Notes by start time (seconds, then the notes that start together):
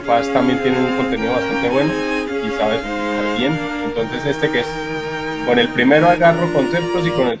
0.00 C#4 G#4 F5
0.59 C4
1.12 A#3 A#4 G5
1.18 C#4
1.70 C4 D#4 G#4 G#5
2.26 C#4 F5
2.82 G#3 D#4 C5
3.38 A#3 D4 A#4
3.96 D#3 D#4 G5
5.65 D#4
5.91 G#5
6.20 D4 F4 A#5
6.75 A#3 D5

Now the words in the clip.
FAST también tiene un contenido bastante bueno y sabe explicar bien. Entonces, este que es, con el primero agarro conceptos y con el